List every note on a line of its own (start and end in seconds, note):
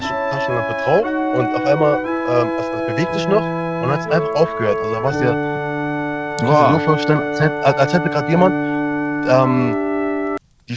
0.00 1.01 C#4
0.00 1.02 E4
0.00 1.51 C#5
0.00 0.50 A5
0.50 1.00 G#5
1.01 2.02 D#4
1.01 2.04 F#4
1.01 2.05 F#5
1.51 4.05 B4
2.04 5.09 E4
2.04 3.06 E4
2.04 4.08 G#5
3.09 4.04 E3
4.04 5.06 A3
4.04 9.42 A4
4.04 5.07 C#5
5.07 8.38 D3
5.07 10.37 D4
5.07 9.39 F#5
8.38 10.37 D4
9.42 10.37 G4
9.42 10.37 E5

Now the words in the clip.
Sch- Taschenlampe drauf und auf einmal, ähm, es, es bewegt sich noch und hat es einfach aufgehört. Also da war es ja, Boah. so vorstellen, als hätte, als, hätte gerade jemand ähm, die